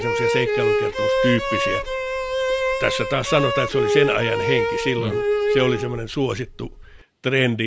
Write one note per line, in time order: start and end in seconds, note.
0.00 0.46 A#4
0.46 0.92 G#4
0.94 1.37 C5
1.37 1.84 C#5
1.85 3.23 C5
3.24 3.70 C#5
3.71 4.17 G#4
4.17 5.07 A#4
5.07 6.00 G#4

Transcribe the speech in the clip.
semmoisia seikkailukertomustyyppisiä, tässä taas sanotaan, että se oli sen ajan henki. Silloin mm. se oli semmoinen suosittu trendi